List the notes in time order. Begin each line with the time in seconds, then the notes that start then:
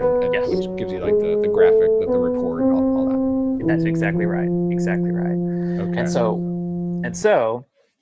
0.00 B3
0.50 F#3
1.05 G#3
1.55 A3
2.07 B3
2.57 C4
3.62 E3
4.13 F3